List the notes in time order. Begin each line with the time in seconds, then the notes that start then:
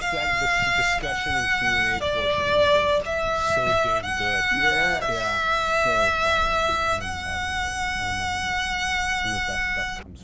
0.00 F5
1.02 F#5
2.00 D5
3.05 E5
4.02 F#5
5.01 E5
7.00 F#5